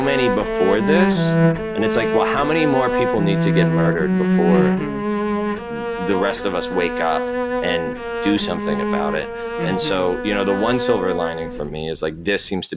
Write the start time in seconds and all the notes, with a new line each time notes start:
0.00 B3
0.41 A3
0.78 G3
1.15 E3
1.57 A3
2.40 B3
3.17 E3
3.98 F#3
4.77 G#3
5.56 A#3
6.38 B3
7.96 A#3
8.39 G#3
9.18 A#3
9.97 B3